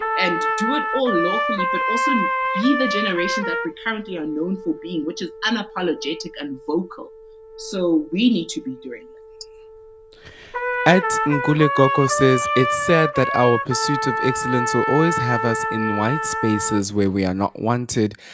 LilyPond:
\new Staff \with { instrumentName = "trumpet" } { \time 4/4 \tempo 4 = 114 a'2 d''4 c''4~ | c''4 d''4 c''8 ais'8 a'4~ | a'1~ | a'1~ |
a'1 | b'4 a'8 b'8 cis''4 d''4~ | d''4 cis''4 a'2~ | a'1 | }